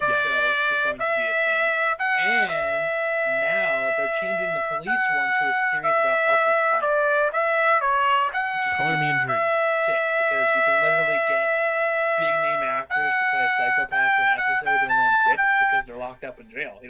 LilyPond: \new Staff \with { instrumentName = "trumpet" } { \time 4/4 \tempo 4 = 121 d''2 e''2 | fis''4 e''2.~ | e''4.~ e''16 fis''2 e''16~ | e''4.~ e''16 d''4 e''4 cis''16~ |
cis''8. fis''2 e''4~ e''16~ | e''1~ | e''2 fis''2 | g''4 fis''8 g''8 a''4 g''4 | }